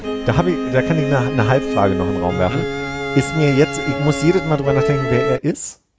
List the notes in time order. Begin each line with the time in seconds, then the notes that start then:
0.00 G#3 C4 G#4 D#5
2.28 C#3 C#4 F5
3.86 C#4
4.61 A3 A4 E5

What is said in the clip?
da habe ich, da kann ich eine, eine Halbfrage noch in den Raum werfen. Mhm. Ist mir jetzt, ich muss jedes Mal drüber nachdenken, wer er ist.